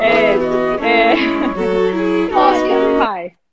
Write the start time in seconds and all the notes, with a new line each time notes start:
0.00 E3 B3 G#4 E5
0.39 F#4 D#5
0.77 A3 C#4 E4 C#5
1.18 G#3
1.54 F#3 F#4 A4
1.92 E4 G#4
2.30 B3 D#4 F#4 D#5
2.67 A#3 C#4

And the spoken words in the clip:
É, é. Eu Olha, acho que aí vai.